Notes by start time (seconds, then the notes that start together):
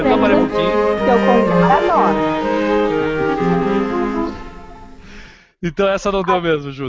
0.00 G#2 C4 D#4 G#4
0.49 G#3 G#4 C5 D#5
0.96 G3 A#4
1.19 C5
1.44 F3 G#4 D5
1.69 A#3 G4 A#4
1.79 F4 G#4
1.92 G3 D#4 A#4 D#5
2.19 D#3
2.41 G#3 C5
2.63 G#4
2.89 D#3 A#4
3.14 G4
3.26 C#4
3.35 F3 C4 G#4
3.63 G3
3.85 G#3 F4
4.10 E4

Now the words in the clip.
Então parei um pouquinho. Que eu corria maratona. então essa não deu mesmo, Ju.